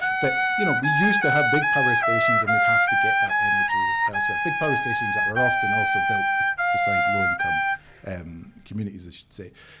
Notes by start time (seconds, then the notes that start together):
0.00 F#5
0.83 G#5
1.21 F#5
1.62 G#5
2.02 E5
2.47 F5
2.87 G5
3.29 G#5
3.69 A#5
4.12 G#5
5.35 G5
6.57 F5
7.38 G5